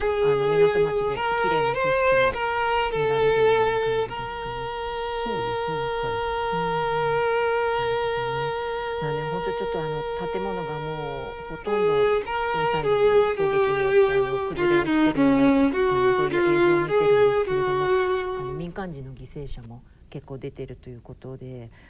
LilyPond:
\new Staff \with { instrumentName = "violin" } { \time 4/4 \tempo 4 = 103 gis'2 ais'4 c''4 | ais'4 a'2 ais'4~ | ais'1~ | ais'1~ |
ais'1 | gis'4 ais'4 gis'4 g'4~ | g'4 f'8 dis'8 cis'4 fis'4 | f'4 gis'4 fis'2 | }